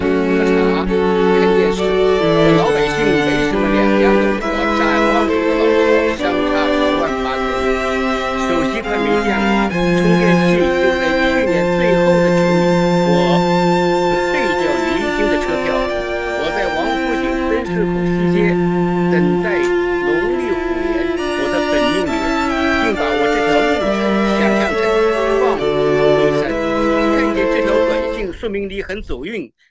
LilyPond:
<<
  \new Staff \with { instrumentName = "violin" } { \time 4/4 \tempo 4 = 68 fis'4 a'4 d''4 fis''4 | b'4 e''4 c''4 d''4 | e''2 f''4 gis''4 | g''4 a''2.~ |
a''2 g''2 | a''1 | ais''4 a''8 g''8 f''4 e''4~ | e''4 d''4 e''4 c''4 | }
  \new Staff \with { instrumentName = "violin" } { \time 4/4 cis'4 fis'4 a'2 | g'4 b'4 a'4 g'4~ | g'2 gis'8 ais'8 c''4~ | c''1~ |
c''4 d''2 c''4~ | c''1 | d''4 e''4 d''2 | cis''4 a'4 b'4 a'4 | }
  \new Staff \with { instrumentName = "viola" } { \time 4/4 a4 cis'4 fis'8 e'8 d'4~ | d'4 e'2 d'4 | c'2. f'4~ | f'8 e'8 f'2.~ |
f'2. e'4 | f'1~ | f'4 e'4 a'4 ais'4 | a'8 g'8 fis'4 e'2 | }
  \new Staff \with { instrumentName = "cello" } { \time 4/4 fis2~ fis8 e8 d4 | g4 gis4 a4 b4 | c'2 gis8 g8 f4 | c'4 f2. |
f'8 e'8 d'8 c'8 ais4 c'4 | f2 f'4 e'4 | d'4 cis'4 d'4 g4 | a4 d4 gis4 a4 | }
>>